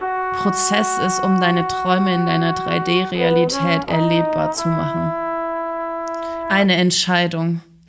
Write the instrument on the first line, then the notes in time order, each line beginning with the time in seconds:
trombone
0.00 F#4
3.17 B3
3.51 C#4
3.91 D#4
4.56 E4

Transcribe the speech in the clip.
Prozess ist, um deine Träume in deiner 3D-Realität erlebbar zu machen. Eine Entscheidung.